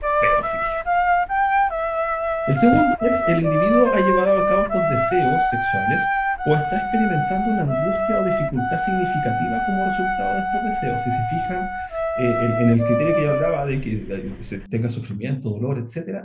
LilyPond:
\new Staff \with { instrumentName = "flute" } { \time 4/4 \tempo 4 = 141 d''4 e''4 f''4 g''4 | e''2 f''4 e''4 | d''4 c''4 d''4 e''4 | fis''4 g''2 fis''4~ |
fis''2 e''2 | fis''1~ | fis''1 | e''2 d''2 | }